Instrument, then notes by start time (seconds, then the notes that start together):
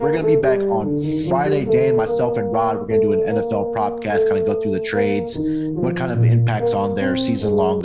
tuba
0.00 A#3
0.21 A3
0.42 G3
0.83 D3
1.03 D#3
1.26 F3
1.43 G3
1.66 A3
2.06 A#3
2.89 A3
3.29 A#3
4.11 A3
4.93 A#3
5.34 D#3
5.76 F3
6.14 A#2
6.59 A#3
6.99 C4
7.41 G#3